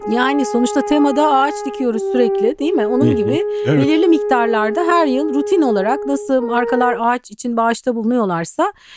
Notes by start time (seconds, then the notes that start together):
0.00 G#4
1.90 G4
2.59 G#4
6.37 A#4